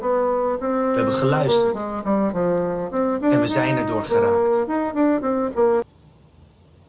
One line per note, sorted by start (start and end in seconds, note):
0.00 0.58 B3
0.60 1.46 C4
1.46 1.73 A#3
1.73 2.03 G#3
2.04 2.32 G3
2.32 2.90 F3
2.90 3.19 C4
3.20 3.48 D4
3.48 4.06 D#4
4.08 4.67 A#3
4.67 4.94 D#4
4.94 5.21 D4
5.21 5.50 C4
5.55 5.82 A#3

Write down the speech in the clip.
We hebben geluisterd. En we zijn erdoor geraakt.